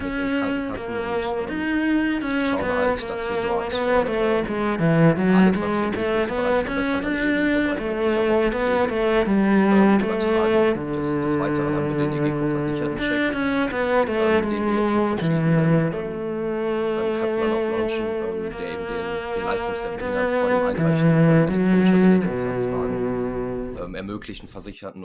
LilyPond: \new Staff \with { instrumentName = "cello" } { \time 4/4 \tempo 4 = 81 cis'4 ais4 dis'4 cis'8 b8 | ais4 b8 a8 gis8 e8 fis8 gis8 | a8 b8 cis'8 d'4 a4 b8 | a8 g4 a4 d4.~ |
d4. d'8 cis'8 b8 a8 gis8~ | gis8 e4 a2~ a8~ | a4 ais2 b4 | e4 fis4 b,2 | }